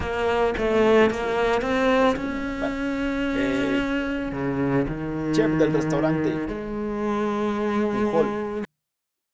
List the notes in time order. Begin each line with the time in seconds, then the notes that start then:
0.00 A#3
0.57 A3
1.10 A#3
1.61 C4
2.15 C#4
4.32 C#3
4.87 D#3
6.47 G#3